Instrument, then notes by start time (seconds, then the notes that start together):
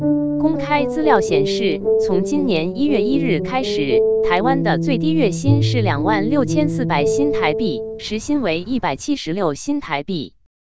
tuba
0.00 D4
0.52 C#4
0.77 B3
1.02 A3
1.29 G3
1.83 A3
2.09 G3
2.35 F#3
2.86 G#3
3.11 E3
3.37 F#3
3.61 G#3
3.88 A3
4.39 E3
5.45 A2
5.96 D#3
6.46 E3
6.98 A3